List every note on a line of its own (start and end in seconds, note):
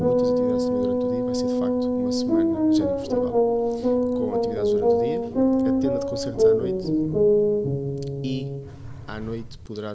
0.00 2.28 B3
2.28 2.54 E4
2.54 2.79 D#4
2.80 3.05 C#4
3.10 3.31 B3
3.31 3.82 A#3
3.82 4.31 B3
4.31 4.56 A#3
4.56 4.81 G#3
4.81 5.32 A#3
5.35 5.83 C4
5.83 6.34 C#4
6.37 6.60 A3
6.60 6.84 F#3
6.84 7.09 D#3
7.13 7.63 G#3
7.63 8.65 C#3